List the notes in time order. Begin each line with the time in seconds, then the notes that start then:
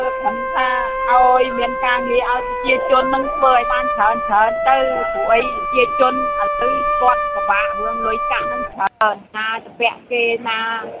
0.00 C5
2.17 B4
2.70 C5
3.23 D5
4.36 E5
5.41 D5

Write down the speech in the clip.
ខ្ញុំថាឲ្យមានការងារឲ្យប្រជាជននឹងធ្វើឲ្យបានច្រើនច្រើនទៅព្រោះអីប្រជាជនឥឡូវគាត់ពិបាករឿងលុយកាក់នឹងច្រើនណាទៅពាក់គេណា